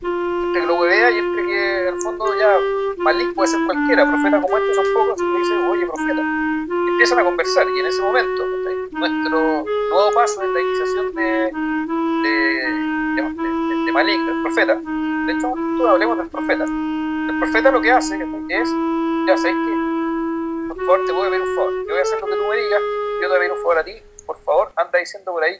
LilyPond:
\new Staff \with { instrumentName = "clarinet" } { \time 4/4 \tempo 4 = 81 f'2. g'4 | f'8 e'8 d'4 g'4 f'4 | dis'4 f'4 fis'2 | dis'4 gis'4 fis'4 e'8 dis'8 |
e'4 dis'4 e'2 | dis'4 e'4 dis'2~ | dis'4 e'2. | fis'4. gis'16 a'16 gis'2 | }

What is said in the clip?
Entre que lo huevea y entre que al fondo ya Malik puede ser cualquiera, profeta como este son pocos, y le dice, oye, profeta. Empiezan a conversar y en ese momento, nuestro nuevo paso en la iniciación de, de, de, de Malik, del profeta, de hecho, tú hablemos del profeta. El profeta lo que hace es, ya sabes que, por favor, te voy a pedir un favor. Yo voy a hacer lo que tú me digas, yo te voy a pedir un favor a ti, por favor, anda diciendo por ahí